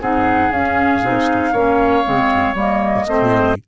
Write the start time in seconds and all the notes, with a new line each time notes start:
0.00 C4 D#4 G#4 F#5
0.50 C#4 F5
1.03 C4 D#4
1.52 A#3 C#4 C#5
2.04 G#3 C4
2.54 G3 A#3 D#5
3.07 A3 C4 C5